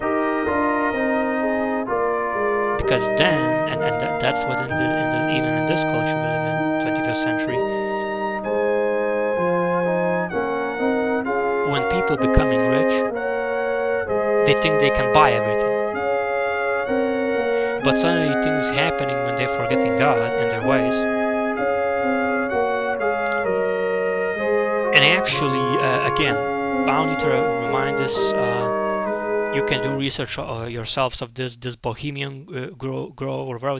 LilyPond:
<<
  \new Staff \with { instrumentName = "trumpet" } { \time 4/4 \tempo 4 = 64 dis''2 d''4 dis''4 | f''4 g''2. | ais''4 gis''2 fis''4 | f''4 dis''4 fis''4 dis''4~ |
dis''4 f''4 fis''4 gis''8 fis''8 | f''4. fis''8 gis''4 f''4 | fis''8 f''8 dis''2 cis''4 | f''2 dis''8 cis''8 b'4 | }
  \new Staff \with { instrumentName = "horn" } { \time 4/4 ais'4. gis'8 ais'2~ | ais'1~ | ais'4 c''2 ais'4 | gis'8 ais'8 c''4 cis''4 c''4~ |
c''4 cis''2 dis''4 | cis''2 dis''4 cis''4~ | cis''2 c''4 gis'4~ | gis'4 ais'2 gis'4 | }
  \new Staff \with { instrumentName = "trombone" } { \time 4/4 g'8 f'8 dis'4 f'4 dis'4~ | dis'8 d'8 dis'2.~ | dis'2 f'8 dis'8 cis'8 dis'8 | f'8 fis'8 gis'4 ais'4 gis'4~ |
gis'2 ais'4 gis'4~ | gis'4 ais'4 gis'2 | fis'8 gis'8 ais'4 gis'8 fis'8 f'4 | cis'2 dis'2 | }
  \new Staff \with { instrumentName = "tuba" } { \time 4/4 dis'8 d'8 c'4 ais8 gis8 g8 dis8 | ais4 dis2 dis'4 | g4 gis4 f4 ais8 c'8 | cis'4 c'4 ais4 gis4~ |
gis4 cis'4 c'8 ais8 c'4 | cis'4 c'8 ais8 c'4 cis'8 c'8 | ais8 gis8 fis4 gis4 cis4 | cis'8 c'8 ais8 gis8 g4 gis4 | }
>>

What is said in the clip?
Because then, and, and that, that's what in the in the even in this culture we live in, 21st century, when people becoming rich, they think they can buy everything. But suddenly things happening when they're forgetting God and their ways. And actually, uh, again, I need to remind this. Uh, you can do research uh, yourselves of this this Bohemian uh, grow, grow or whatever